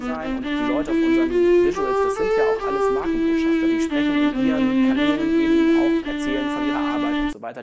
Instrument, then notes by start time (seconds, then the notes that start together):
viola
0.00 B3
0.20 C4
0.43 D4
0.88 E4
1.29 F4
1.74 G4
2.16 A4
2.59 G4
3.04 E4
3.90 D4
4.32 C4
4.95 D4
5.16 E4
6.04 D4